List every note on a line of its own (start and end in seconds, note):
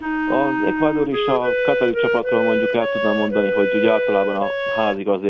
0.01 1.10 D#4
1.10 1.38 G#4
1.40 1.93 B4
1.93 2.20 A#4
2.23 2.77 B4
2.77 3.30 C#5
3.30 4.40 B4
4.40 4.95 C#5